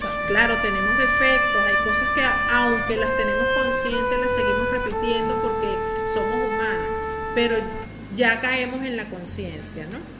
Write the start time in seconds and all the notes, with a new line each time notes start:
0.00 D5
2.96 C5
3.91 B4
4.91 A4